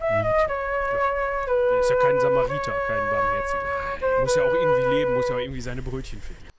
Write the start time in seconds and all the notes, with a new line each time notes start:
0.00 E5
0.22 D#5
0.47 C#5
1.47 B4
2.48 C#5
4.01 C5
4.25 B4